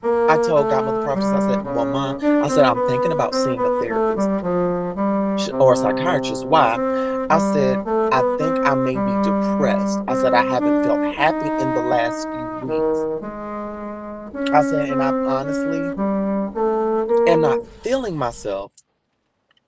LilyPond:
\new Staff \with { instrumentName = "bassoon" } { \time 4/4 \tempo 4 = 109 ais4 a4 g4 cis4 | d'8 c'8 b4 c'8 b8 a8 g8 | f4 g4 c2~ | c16 c'4 g4 a8 b8 c'8.~ |
c'16 g2 c'4 d'8.~ | d'16 dis'2~ dis'8. dis4 | gis2 cis'4 c'4 | cis'4 g4 a4 ais4 | }